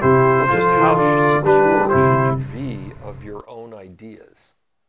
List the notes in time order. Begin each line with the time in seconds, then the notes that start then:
0.00 C3 E4 G4 C5
0.47 F3 F4 A4
0.75 E3
0.97 D3 D5
1.43 G3 D4 G4 B4
1.88 C3 E4 C5